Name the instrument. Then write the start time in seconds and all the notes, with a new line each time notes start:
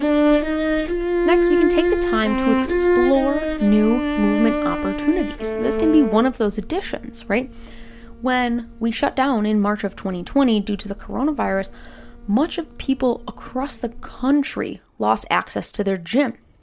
viola
0.00 D4
0.42 D#4
0.87 F4
2.23 C4
2.68 F4
3.15 D#4
3.59 D4
5.39 A3
6.28 A#3